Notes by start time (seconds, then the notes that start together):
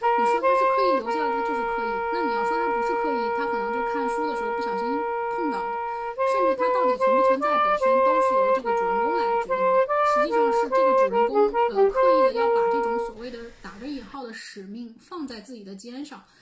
0.01 A#4
0.41 C5
1.04 A#4
6.16 C5
6.57 B4
6.98 C5
7.39 D5
7.79 C5
8.63 A#4
9.47 C5
9.86 D5
10.27 A#4
10.69 C5
11.09 A#4
11.29 G#4
11.52 A#4
11.71 G4
11.93 C5
12.33 A#4